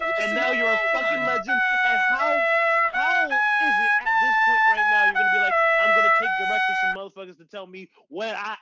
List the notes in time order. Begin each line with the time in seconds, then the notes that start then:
0.00 E5
1.47 F#5
2.19 E5
2.92 F#5
3.29 G#5
4.04 A5
4.76 G#5
5.14 F#5
5.50 E5
6.22 F#5